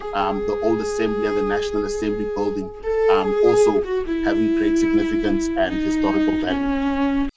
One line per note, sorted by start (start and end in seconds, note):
0.00 2.81 G#4
2.83 3.21 A4
3.21 3.82 G#4
3.84 4.04 F#4
4.06 5.68 E4
5.69 6.47 D#4
6.47 7.28 C#4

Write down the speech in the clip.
um, the old assembly and the National Assembly building, um, also having great significance and historical value.